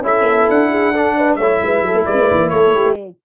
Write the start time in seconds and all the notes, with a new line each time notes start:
0.00 C#4 E4 A4 E5
0.49 D4 F#5
0.70 G#4
0.93 D4 A4
1.17 B4
1.35 A3 C#5 E5
1.42 E4
1.62 G#3 B4
1.81 F#3 A4
2.05 G#3 B4 D5
2.31 E3
2.49 A3 A4 C#5
2.75 G4